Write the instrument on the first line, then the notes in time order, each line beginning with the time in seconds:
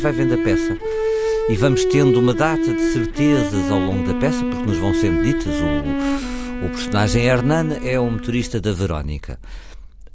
viola
0.00 E4
0.80 A4
1.56 F#4
2.33 E4
3.15 D4
3.52 C#4
3.90 B3
4.68 E4
5.45 D4
5.83 C#4
6.21 B3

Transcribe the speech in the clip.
vai vendo a peça e vamos tendo uma data de certezas ao longo da peça, porque nos vão sendo ditas. O, o personagem Hernan é o motorista da Verónica.